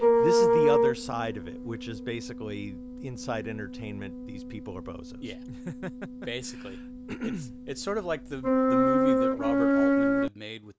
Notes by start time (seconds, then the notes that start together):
0.00 A#3
0.91 B3
8.42 C4
9.38 C#4